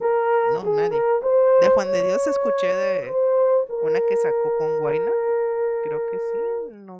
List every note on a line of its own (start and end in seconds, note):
0.01 0.62 A#4
0.63 0.90 G#4
0.90 1.21 A#4
1.22 1.82 C5
1.82 3.05 C#5
3.05 3.67 C5
3.69 6.74 A#4